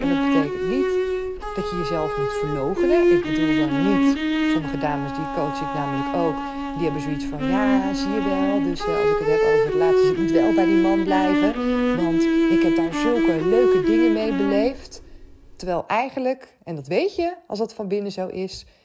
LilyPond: \new Staff \with { instrumentName = "viola" } { \time 4/4 \tempo 4 = 130 cis'4 fis'2 gis'4~ | gis'2 f'4 dis'4 | cis'4 dis'4 cis'2~ | cis'1 |
c'4 cis'2 gis'4 | a'4 fis'4 e'2 | d'4 b4 e'2 | d'8 e'8 fis'4 e'8. d'16 cis'4 | }